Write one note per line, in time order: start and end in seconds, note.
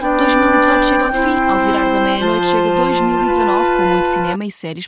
0.00 1.09 B3
0.00 1.09 D4
0.00 1.12 D5
0.00 2.18 G5
1.11 2.20 C4
1.11 2.17 E4
1.11 3.26 C5
2.17 3.26 F3
2.17 4.36 F4
2.17 4.36 A5
3.26 4.35 F4
3.26 4.35 B4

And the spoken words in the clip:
2018 chega ao fim, ao virar da meia-noite chega 2019, com muito cinema e séries